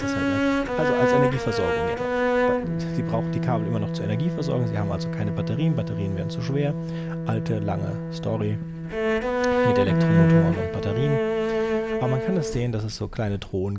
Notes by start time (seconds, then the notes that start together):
0.00 C#4
0.66 B3
1.33 A#3
1.97 B3
2.63 E3
8.90 A3
9.22 B3
9.86 E3
10.55 A3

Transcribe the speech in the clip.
das heißt. Also als Energieversorgung, genau. Sie brauchen die Kabel immer noch zur Energieversorgung. Sie haben also keine Batterien. Batterien werden zu schwer. Alte, lange Story mit Elektromotoren und Batterien. Aber man kann das sehen, dass es so kleine Drohnen